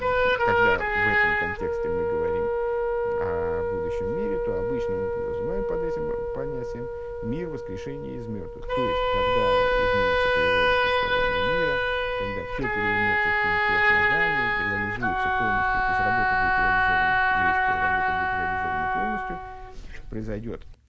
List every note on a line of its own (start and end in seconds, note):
0.00 0.38 B4
0.38 0.78 A#4
0.79 1.58 G#4
1.58 8.68 A#4
8.68 12.61 B4
12.61 14.98 G#4
15.01 19.74 F#4